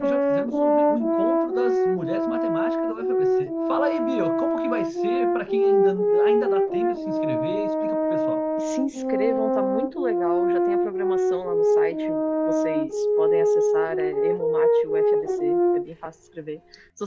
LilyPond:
\new Staff \with { instrumentName = "horn" } { \time 4/4 \tempo 4 = 121 cis'4 d'4 e'4 fis'4 | e'2 fis'4 e'4~ | e'2 f'4 g'4 | gis'4 g'8 f'8 dis'2~ |
dis'2 c'2 | f'2 fis'4 gis'4 | dis'2 gis'2 | fis'8 gis'8 ais'4 gis'8. fis'16 f'4 | }